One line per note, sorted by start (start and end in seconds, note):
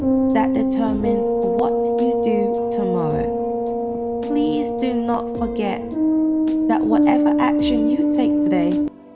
0.00 0.98 C4
1.03 5.92 A#3
5.92 6.89 D#4
6.89 8.85 D4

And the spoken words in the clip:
that determines what you do tomorrow. Please do not forget that whatever action you take today